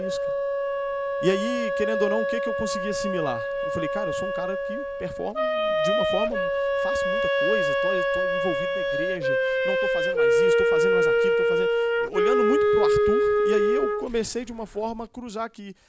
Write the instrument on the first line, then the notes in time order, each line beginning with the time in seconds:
clarinet
0.00 C#5
5.34 D#5
6.30 C#5
9.20 C5
10.15 A#4
12.12 G#4